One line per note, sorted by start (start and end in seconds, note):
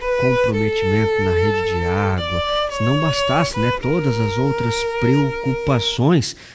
0.00 0.52 B4
0.52 2.16 A4
2.17 2.69 D5
2.69 3.51 C#5
3.53 3.80 B4
3.81 5.97 A#4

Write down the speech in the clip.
comprometimento na rede de água. Se não bastasse, né, todas as outras preocupações,